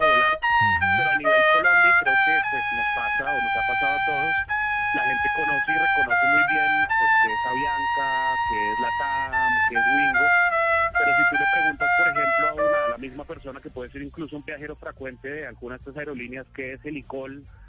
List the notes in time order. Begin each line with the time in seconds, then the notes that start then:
0.00 D#5
0.42 A#5
0.80 G5
1.23 D#5
1.63 F5
2.05 G5
2.43 G#5
3.25 G5
4.47 G#5
5.66 G5
6.09 F5
6.47 G5
6.89 A5
7.28 A#5
9.31 A5
9.74 G5
10.13 F5
10.50 E5
10.93 F5
11.33 G5
11.79 F5
12.14 E5
12.57 D5